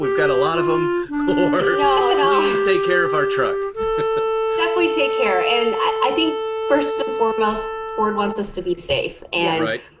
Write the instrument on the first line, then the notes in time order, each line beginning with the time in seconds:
clarinet
0.00 G4
0.51 F4
1.08 D4
1.59 G4
3.74 A4